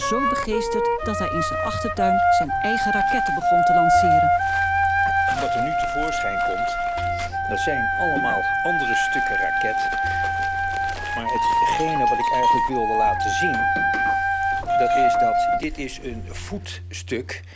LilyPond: \new Staff \with { instrumentName = "flute" } { \time 4/4 \tempo 4 = 123 cis''4 ais'4 dis''2 | f''4 g''2 f''4~ | f''4 g''2 f''4~ | f''2. g''4~ |
g''1~ | g''2~ g''8 gis''8 ais''4 | gis''4 ais''4 gis''4 g''4~ | g''2 f''2 | }